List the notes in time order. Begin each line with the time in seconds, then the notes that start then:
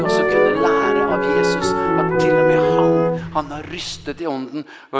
0.00 F#3 A3 F#4 D5
0.29 G#3 B3
0.52 A3 C#4 C#5
0.58 E4
0.80 G#3 F#4
1.08 F#3 G#4 B4
1.33 F3
1.57 F#3 F#4 A4
1.85 E3
2.10 D#3 B3 B4
2.61 E3 E4 G#4